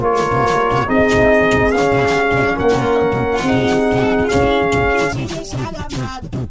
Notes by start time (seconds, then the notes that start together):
0.00 A#3 F4 A#4 C#5
0.86 C4 D#4 G#4 D#5
1.71 C#4 F5
2.56 A#3 A#4 F#5
3.42 C4 D#4 G#4
4.28 C#4 F5